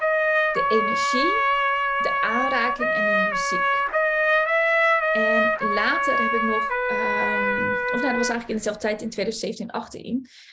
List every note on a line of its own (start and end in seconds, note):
0.00 0.55 D#5
0.55 2.79 C#5
2.79 3.32 D#5
3.32 3.88 C#5
3.92 4.46 D#5
4.46 5.00 E5
5.00 5.56 D#5
5.59 6.70 C#5
6.70 8.38 B4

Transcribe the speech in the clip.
de energie, de aanraking en de muziek. En later heb ik nog, um, of nou, dat was eigenlijk in dezelfde tijd, in 2017, 18,